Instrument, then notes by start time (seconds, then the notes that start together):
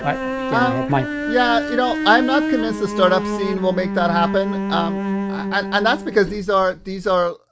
cello
0.00 C4
0.92 D4
1.81 D#4
2.67 G#3
3.57 G3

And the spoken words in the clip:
I, again, uh, I have my yeah. You know, I'm not convinced the startup scene will make that happen. Um, and, and that's because these are these are